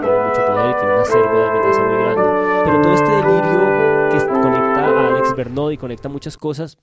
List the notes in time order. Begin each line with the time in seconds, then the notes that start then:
0.00 G#3 B3 B4 E5
0.55 D5
1.06 A3 E4 A4 C5
1.60 G3
2.15 F#3 D4 D5
2.67 D3 C5
3.22 G3 G4 B4
3.76 A3
4.27 C4 E4 A4
4.82 A3 C4 B4
5.09 C5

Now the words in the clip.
tiene mucho poder y tiene un acervo de amenaza muy grande. Pero todo este delirio que conecta a Alex Bernod y conecta muchas cosas.